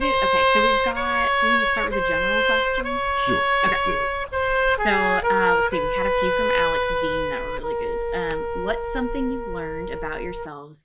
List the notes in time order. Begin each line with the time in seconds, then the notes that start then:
0.00 C5
0.95 C#5
1.90 C5
2.84 C#5
4.32 C5
4.78 G#4
5.23 A#4
5.71 B4
7.61 A#4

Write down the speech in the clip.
to do Okay, so we've got maybe we start with the general questions. Sure. okay. Let's do it. So uh, let's see. We had a few from Alex Dean that were really good. Um, what's something you've learned about yourselves